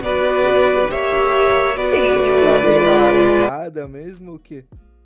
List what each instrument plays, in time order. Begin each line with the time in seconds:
0.00 cello B3, viola F#4, violin B4 D5
0.87 cello A#3, viola G4, violin C#5 E5
1.77 cello B3, viola F#4, violin B4 D5
2.19 cello A3
2.61 cello G#3, viola F4